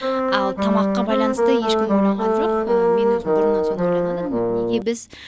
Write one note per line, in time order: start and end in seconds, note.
0.00 0.54 C4
0.56 1.08 G3
1.08 1.34 C4
1.36 1.60 A#3
1.60 1.87 A3
1.87 2.14 G3
2.17 2.66 A3
2.66 3.19 A#3
3.23 3.76 D#3
3.76 4.29 F3
4.29 4.82 A#2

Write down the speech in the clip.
Ал тамаққа байланысты ешкім ойланған жоқ. Ә, мен өзім бұрыннан соны ойланадым. Неге біз